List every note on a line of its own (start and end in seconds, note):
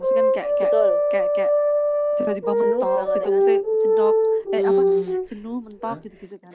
0.00 0.41 C5
0.41 2.43 D5
2.43 2.82 A#4
2.82 3.02 C5
3.05 3.23 D5
3.23 3.63 G4
3.63 4.44 A4
4.45 5.06 G4
5.06 5.26 F#4